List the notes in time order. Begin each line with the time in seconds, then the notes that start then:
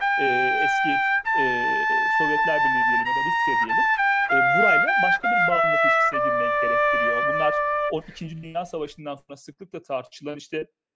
0.00 G5
1.24 A5
3.05 A#5
3.68 A5
3.97 G5
4.28 F5
4.86 G5
5.23 F5
5.50 E5
6.12 D5